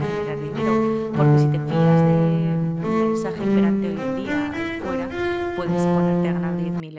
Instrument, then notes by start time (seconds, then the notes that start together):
double bass
0.00 G#3
0.58 A3
1.15 D3
1.70 E3
2.83 A3
3.41 G3
3.96 C4
4.26 D4
4.52 E4
4.84 C4
5.10 F4
5.66 F3